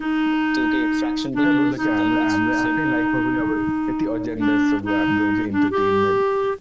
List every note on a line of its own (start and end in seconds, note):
0.00 1.29 D#4
1.33 1.75 D4
1.75 4.37 D#4
4.37 4.81 D4
4.83 5.48 D#4
5.49 5.70 D4
5.70 6.58 G4